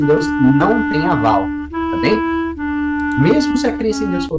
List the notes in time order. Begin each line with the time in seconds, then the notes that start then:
0.00 D4
1.70 E4
2.54 D4
3.86 C#4